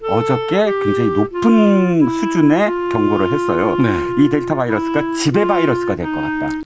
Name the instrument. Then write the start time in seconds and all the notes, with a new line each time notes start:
clarinet
0.00 A4
0.63 G4
1.30 F4
1.97 E4
2.63 F4
4.66 E4
5.30 F4
6.00 D#4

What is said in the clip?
어저께 굉장히 높은 수준의 경고를 했어요. 네. 이 델타 바이러스가 지배 바이러스가 될 것 같다.